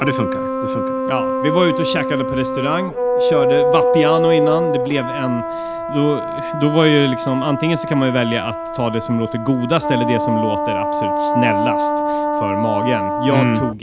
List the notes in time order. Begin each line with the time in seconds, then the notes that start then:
0.00 C4
2.92 B3
4.90 E4
9.80 D4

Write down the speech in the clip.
Ja, det funkar. Det funkar. Ja, vi var ute och käkade på restaurang, körde Vapiano innan. Det blev en... Då, då var ju liksom, antingen så kan man ju välja att ta det som låter godast eller det som låter absolut snällast för magen. Jag tog